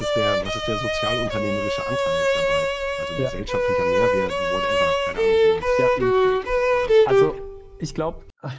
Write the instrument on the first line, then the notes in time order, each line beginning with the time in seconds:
violin
0.00 D5
0.45 D#5
1.29 C#5
3.47 B4
4.28 C#5
5.16 A4
5.61 B4
6.00 F#4
6.45 B4
6.87 A4
7.09 G4